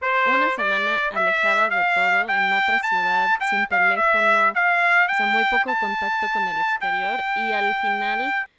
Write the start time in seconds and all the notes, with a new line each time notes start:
0.01 C5
0.57 D5
1.14 E5
1.70 F5
2.27 G5
2.82 A5
3.40 G5
3.70 F5
3.96 E5
4.55 F5
5.08 G5
5.67 A5
6.80 G5